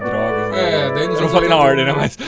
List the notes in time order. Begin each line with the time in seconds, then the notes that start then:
0.00 B3 F#4 B4 D5
0.26 A3
0.50 G#3 E4 E5
0.79 D5
1.04 A3 C#5
1.30 A4
1.56 E3 B4
1.83 G#4
1.95 D4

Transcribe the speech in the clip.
drogas. e- É, daí nos Eu não falei na 80 ordem, né? Mas.